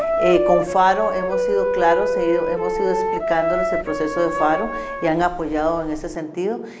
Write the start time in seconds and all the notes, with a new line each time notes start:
0.00 E5
0.32 D5
0.66 C#5
1.29 B4
2.56 A4
3.19 E5
3.85 C#5